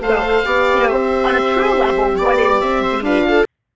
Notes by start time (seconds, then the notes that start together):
0.00 A3 A4 C5 F5
0.43 B3 G4 D5
0.88 C4 C5 E5
2.17 B3 D5
2.60 C4 E5
2.82 C5
3.01 D4 F4 B4 F5
3.27 A4